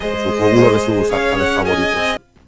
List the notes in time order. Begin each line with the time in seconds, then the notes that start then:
0.00 G#3 G#4 C5 D#5
1.09 C#4 C#5 F5
1.38 F#5
1.64 D#5 G#5
1.94 C4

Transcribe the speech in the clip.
uno de sus arcades favoritos.